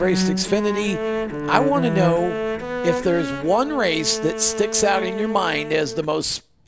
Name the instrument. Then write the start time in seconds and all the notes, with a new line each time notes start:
cello
0.00 F#3
0.47 G#3
0.86 A3
1.30 D3
1.73 E3
2.17 A3
2.60 B3
3.04 C#4
3.44 A3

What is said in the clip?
raced Xfinity. I want to know if there's one race that sticks out in your mind as the most